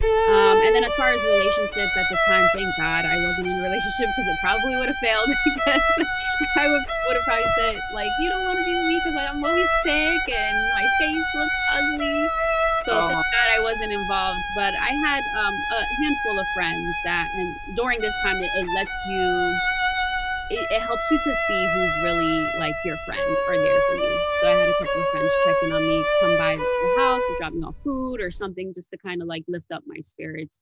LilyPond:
\new Staff \with { instrumentName = "violin" } { \time 4/4 \tempo 4 = 70 a'4 d''4 fis''8 e''8 fis''4 | g''2 fis''8 e''8 fis''4 | e''4 fis''2 e''8 fis''8 | g''4 fis''4 e''4 fis''4 |
gis''1~ | gis''4 fis''8 gis''16 a''16 fis''2 | e''2. cis''4 | d''4 cis''4 d''4 b'4 | }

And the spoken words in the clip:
Um, and then as far as relationships at the time, thank God I wasn't in a relationship because it probably would have failed because I would would have probably said like, you don't want to be with me because I'm always sick and my face looks ugly. So oh. thank God I wasn't involved. But I had um, a handful of friends that, and during this time, it, it lets you it, it, helps you to see who's really like your friend or there for you. So I had a couple of friends checking on me, come by the house to drop me off food or something just to kind of like lift up my spirits.